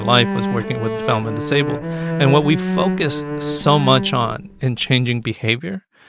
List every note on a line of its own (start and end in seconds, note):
0.00 0.60 G3
0.62 1.22 A3
1.22 1.81 D3
1.81 2.41 E3
2.42 3.00 F#3
3.00 3.60 D3
3.62 4.22 G3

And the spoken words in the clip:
life was working with development disabled and what we focused so much on in changing behavior